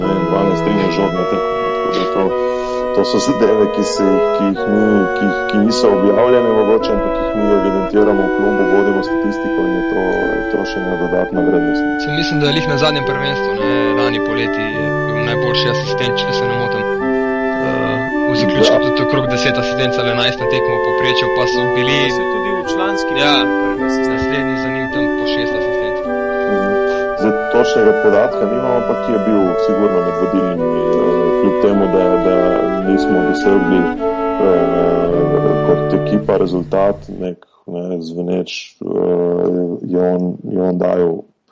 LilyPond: <<
  \new Staff \with { instrumentName = "clarinet" } { \time 4/4 \tempo 4 = 53 e''2 dis''4. e''8 | fis''4 dis''4 e''4 fis''4 | g''2 fis''4 g''4 | a''2 g''4 a''4~ |
a''4 g''4 a''2 | g''4 a''2 g''4 | fis''4 e''2 d''4 | e''4 fis''4 e''4 d''4 | }
  \new Staff \with { instrumentName = "saxophone" } { \time 4/4 b'4 cis''4 b'2 | cis''4 b'4. ais'8 b'4~ | b'4 a'2 b'4 | c''8 d''16 e''16 d''8 c''8 b'4 e''4 |
d''2 c''4 d''8 cis''8 | b'4 e''4 d''2~ | d''2 cis''4 b'4 | a'8 g'8 fis'8 gis'8 a'8 g'8 fis'4 | }
  \new Staff \with { instrumentName = "viola" } { \time 4/4 gis'4 fis'2 gis'4 | fis'2 e'4 fis'4 | e'2 d'4. g'8~ | g'4 fis'4 g'2 |
fis'4 g'4 fis'2 | g'2 fis'4 g'4 | a'4 b'4 a'4 fis'4 | e'4 a8 b8 cis'4 a4 | }
  \new Staff \with { instrumentName = "tuba" } { \time 4/4 e4 ais4 b4 ais8 gis8 | ais4 b4 cis'4 dis'4 | e'4 cis'4 d'4 b8 g8 | d'4 d4 g4 c'4 |
d'4 b4 a4 b4 | e'8 d'8 c'4 d'8 cis'8 b4 | a4 g4 a4 b4 | cis'4 d'4 a4 d4 | }
>>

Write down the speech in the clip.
12-13 žog na tekmo. To, to so zadeve, ki, si, ki, ni, ki, ki niso objavljene mogoče, ampak jih mi evidentiramo v klubu, vodimo statistiko in je to, je to še ena dodatna vrednost. Se mislim, da je lih na zadnjem prvenstvu, ne? lani poleti bil najboljši asistent, če se ne motim. Uh, v zaključku ja. tudi okrog 10 asistenc ali 11 na tekmo poprečju, pa so bili. Pa so tudi v članski ja, prvi asistent. Naslednji za njim tam po 6 asistenc. Uh mhm. -huh. Zdaj točnega podatka nimamo, ampak je bil sigurno med vodilnimi, uh, kljub temu, da, da nismo dosegli uh, kot ekipa rezultat, nek ne, zveneč uh, je, on, je on dajal